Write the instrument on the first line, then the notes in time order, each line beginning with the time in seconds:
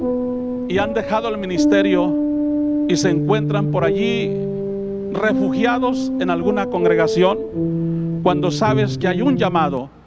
tuba
0.00 B3
0.75 C#4
1.54 D4
3.02 D3
3.78 G3
5.28 C4
6.40 B3
6.77 A3
7.52 E3
8.25 D3
8.65 C3
9.00 F3